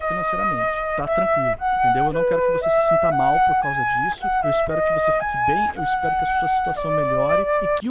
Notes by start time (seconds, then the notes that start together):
0.00 D#5
1.04 E5
1.58 F#5
2.12 B4
2.61 E5
3.11 F#5
3.62 G#5
4.20 F#5
4.42 E5
4.68 D#5
5.20 G#5
5.76 F#5
6.76 D5